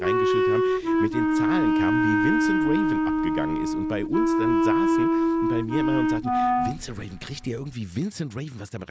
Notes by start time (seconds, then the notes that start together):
0.00 F#4
0.82 E4
1.09 D#4
4.10 E4
5.66 D#4
6.21 B3